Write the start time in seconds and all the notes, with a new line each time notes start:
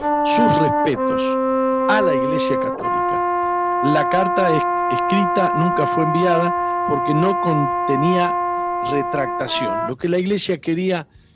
0.00 D4
0.93 C4
2.79 F4
9.46 E4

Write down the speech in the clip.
sus respetos a la Iglesia Católica. La carta escrita nunca fue enviada porque no contenía retractación. Lo que la Iglesia quería